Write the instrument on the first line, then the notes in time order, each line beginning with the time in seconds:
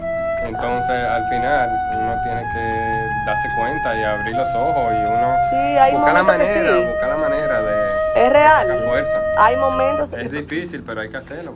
flute
0.00 E5
0.50 F#5
2.40 G#5
4.31 F5
6.22 D#5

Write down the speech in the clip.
Entonces, al final, uno tiene que darse cuenta y abrir los ojos y uno sí, hay busca la manera, busca la manera de es real. De fuerza. Hay momentos es difícil, pero hay que hacerlo.